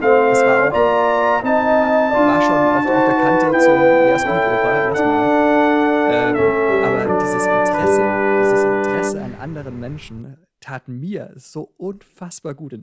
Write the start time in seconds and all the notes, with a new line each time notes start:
0.00 A3 C4 C5 F5
0.70 A#3 F4 D5 A#5
1.41 C4 D#4 D#5 A5
2.10 D4 F4 D5
2.84 D#4 F#4 C5
3.17 B4
3.51 B3 E4 G5
4.24 C#4 E4 A4
4.93 D4 F#5
6.34 A3 C#4 E5
6.68 G3
7.05 F#3 D4 D5
7.73 B4
7.79 G3 G4